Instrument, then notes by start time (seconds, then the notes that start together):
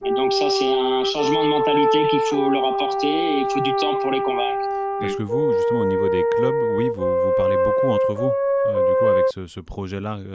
horn
0.01 G4
1.16 A4
2.32 G4
5.29 A#4
6.97 C5
8.15 C#5
8.73 C5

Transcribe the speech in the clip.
Et donc ça, c'est un changement de mentalité qu'il faut leur apporter et il faut du temps pour les convaincre. Parce que vous, justement, au niveau des clubs, oui, vous, vous parlez beaucoup entre vous du coup, avec ce, projet-là,